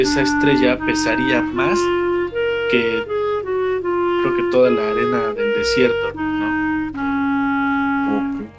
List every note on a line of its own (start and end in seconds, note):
0.00 0.76 D4
0.76 1.52 D#4
1.52 2.29 F4
2.31 3.06 A#4
3.06 3.42 G#4
3.42 3.81 F#4
3.81 4.58 F4
4.61 5.35 G#4
5.35 6.12 A#4
6.14 6.91 D#4
6.93 8.43 C#4